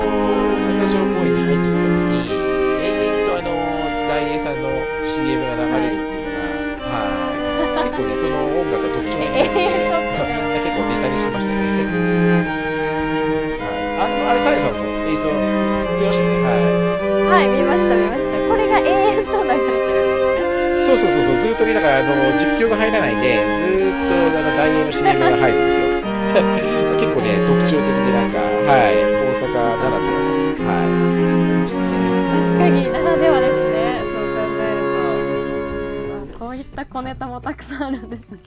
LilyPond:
<<
  \new Staff \with { instrumentName = "violin" } { \time 4/4 \tempo 4 = 53 gis'2 dis''4 f''4 | g''1 | f''2 g''2 | f''4 dis''4 d''2 |
c''4 dis''4 f''4 g''4 | gis''4 g''4 f''4 dis''4 | cis''4 c''4 ais'4 gis'4 | ais'4 c''4 cis''2 | }
  \new Staff \with { instrumentName = "violin" } { \time 4/4 dis'4 f'4 g'8 gis'8 ais'4~ | ais'2 d''4 g'4 | c''4 ais'4. gis'8 ais'4 | b'4 c''2 b'4 |
g'4 c''4. ais'4. | c''4 ais'4 gis'4 ais'8 g'8 | gis'8 ais'8 gis'4 fis'4 f'8 dis'8 | cis'4 fis'4 f'2 | }
  \new Staff \with { instrumentName = "viola" } { \time 4/4 c'4. d'8 dis'4 d'4 | dis'2 d'4 dis'4~ | dis'4 d'4 dis'2~ | dis'8 d'8 dis'4 gis'4 g'8 f'8 |
dis'4 g'4 f'4 dis'8 d'8 | dis'4 cis'8 dis'8 f'4 ais4 | dis'2~ dis'8 cis'8 c'4 | ais8 gis8 fis4 gis2 | }
  \new Staff \with { instrumentName = "cello" } { \time 4/4 gis8 g8 f4 c'4 ais4 | dis'4. d'8 c'8 b8 c'8 ais8 | gis4 ais8 gis8 g8 f8 dis4 | gis4. g8 f4 g4 |
c4 c'4 d'4 dis'4 | gis4 ais8 c'8 cis'4 g8 dis8 | f8 g8 gis4 dis4 f4 | fis8 f8 dis4 cis2 | }
>>